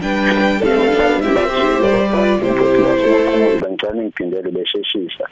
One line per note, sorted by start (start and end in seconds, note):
0.00 0.62 G3
0.00 0.60 D4
0.00 0.58 B4
0.00 0.61 G5
0.58 0.93 A3
0.58 0.91 C4
0.58 1.18 A4
0.64 1.21 F5
0.91 1.23 B3
0.91 1.21 D4
1.21 1.80 C4
1.21 1.36 E4
1.21 1.48 G4
1.21 1.81 E5
1.36 1.48 F4
1.48 2.08 G4
1.48 2.08 C5
1.80 2.38 G3
1.80 2.42 D5
2.09 2.42 F4
2.09 2.39 B4
2.38 2.96 C3
2.38 3.60 E4
2.38 2.99 G4
2.38 3.60 C5
2.96 3.56 A3
2.96 3.59 A4